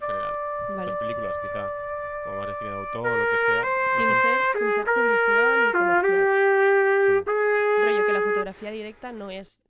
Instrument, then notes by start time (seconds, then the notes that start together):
trumpet
0.00 D5
3.03 A#4
3.63 C5
4.54 G#4
4.86 A#4
5.73 F4
6.02 G4
7.26 G#4